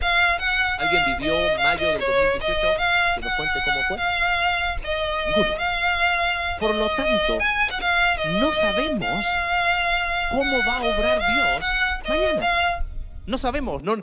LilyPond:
\new Staff \with { instrumentName = "violin" } { \time 4/4 \tempo 4 = 150 f''4 fis''4 f''4 dis''4 | f''8 dis''8 cis''4 dis''4 f''4 | fis''2 f''2 | dis''2 f''2~ |
f''8 dis''2 gis''8. fis''16 f''8~ | f''8 dis''2 f''4.~ | f''2 fis''4 dis''4 | f''4 fis''4 dis''4 f''4 | }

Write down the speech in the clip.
¿Alguien vivió mayo del 2018? Que nos cuente cómo fue. Ninguno. Por lo tanto, no sabemos cómo va a obrar Dios mañana. No sabemos,